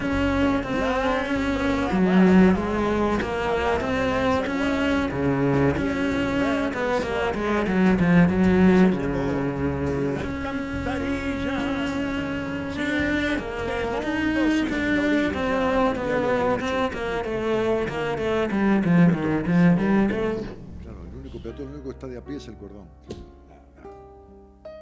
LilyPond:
\new Staff \with { instrumentName = "cello" } { \time 4/4 \tempo 4 = 94 cis'4 c'4 cis'4 fis4 | gis4 ais4 c'4 cis'4 | cis4 cis'4. b8 ais8 gis8 | fis8 f8 fis4 cis2 |
cis'1 | d'4 ais4 dis'4 d'4 | c'4 b4 c'8 ais8 a4 | ais8 a8 g8 f8 dis8 f8 g8 a8 | }